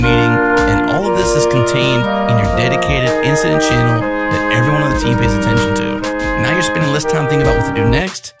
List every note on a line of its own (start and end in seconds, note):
0.00 1.00 A#2
0.00 1.00 D4
0.00 1.00 F4
0.00 1.01 A#4
1.00 1.51 A#3
1.00 2.01 F4
1.00 3.00 A#4
1.00 2.01 D5
1.51 1.99 G#3
1.99 2.49 G3
1.99 3.02 A#3
1.99 4.01 D#5
2.51 3.01 F3
3.01 4.00 D#3
3.01 7.51 D#4
3.01 3.52 G#4
3.52 3.99 G4
3.99 5.00 G#3
3.99 4.99 G#4
3.99 5.00 C5
5.00 6.00 G3
5.00 6.00 A#4
5.00 6.01 A#4
6.00 7.00 G#3
6.00 7.02 G#4
6.00 7.01 C5
7.01 8.01 D#3
7.01 8.01 G4
7.01 8.01 A#4
7.51 8.01 C#4